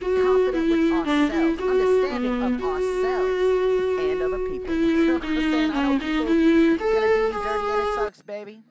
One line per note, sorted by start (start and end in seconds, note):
0.01 0.53 F#4
0.53 1.04 E4
1.04 1.30 D4
1.31 1.57 E4
1.59 2.09 F#4
2.09 2.59 B3
2.59 4.67 F#4
4.67 5.20 E4
5.22 5.72 D#4
5.72 5.98 C#4
6.00 6.25 D#4
6.25 6.78 E4
6.79 7.31 A4
7.31 8.08 G#4